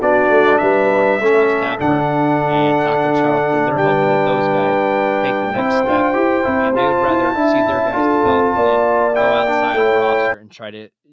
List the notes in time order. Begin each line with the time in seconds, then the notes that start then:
0.00 B3 D4 F#4 D5
0.29 A3
0.58 G3 B4 E5
1.20 A3 C#4 A4
1.79 D3 D4 F#5
3.75 G3 B4 G5
5.53 C4 E4 C5
5.85 D4 F4
6.13 E4 G4
6.43 C4 E4
6.74 F4 A5
7.07 E4
7.34 D4 E4 E5
7.65 C#4
7.92 D4 F4 A4
8.25 C4
8.55 A#3 D5
9.15 E4 G5
9.46 D4
9.72 A3 E4 C#5